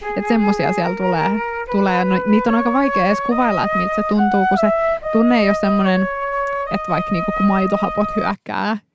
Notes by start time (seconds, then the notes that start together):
0.02 G#4
0.83 A#4
1.67 B4
2.48 C#5
3.30 D#5
4.16 F#5
4.56 E5
5.01 D#5
5.84 C#5
6.66 D#5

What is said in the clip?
et semmoisia siellä tulee. tulee. No, niitä on aika vaikea edes kuvailla, että miltä se tuntuu, kun se tunne ei ole semmoinen, että vaikka niinku, kun maitohapot hyökkää,